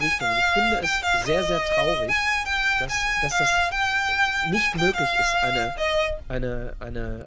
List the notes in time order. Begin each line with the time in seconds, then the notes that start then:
0.00 G#5
0.20 F5
0.83 G5
1.02 F5
1.26 D#5
2.08 G#5
2.45 G5
2.89 G#5
3.30 F5
3.71 G5
4.53 G#5
4.78 G5
4.93 F5
5.77 D#5